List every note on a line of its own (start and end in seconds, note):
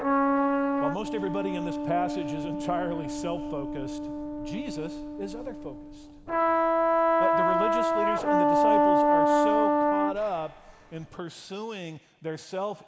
0.00 0.96 C#4
0.96 6.28 D4
6.28 8.21 E4
8.22 10.15 D4